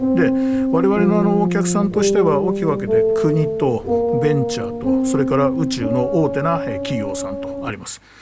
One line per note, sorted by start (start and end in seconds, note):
0.00 0.95 C4
0.95 1.91 F3
1.93 2.86 G3
2.86 3.83 A3
3.86 4.83 A#3
4.83 5.80 C4
5.81 7.70 C#4